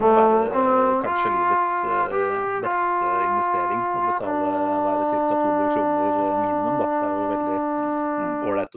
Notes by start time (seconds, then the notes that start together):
0.00 A3
0.53 C4
1.05 F4
2.11 G4
2.64 F4
4.22 D4